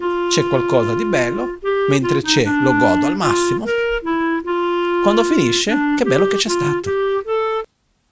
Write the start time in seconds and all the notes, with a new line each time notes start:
0.00 F4
1.61 G4
2.00 F4
2.21 D#4
2.42 D4
3.19 F4
3.64 A#4
4.02 E4
4.44 F4
5.65 D4
6.02 G4
6.45 F4
6.83 G4
7.24 A4